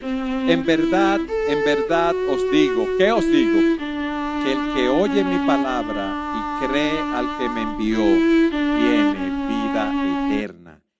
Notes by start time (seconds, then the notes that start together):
0.01 C4
0.65 E4
1.28 A4
1.88 F#4
3.14 E4
3.78 D4
5.04 C#4
5.66 D4
7.92 E4
8.51 D4
9.15 C#4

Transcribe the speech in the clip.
En verdad, en verdad os digo, ¿qué os digo? Que el que oye mi palabra y cree al que me envió, tiene vida eterna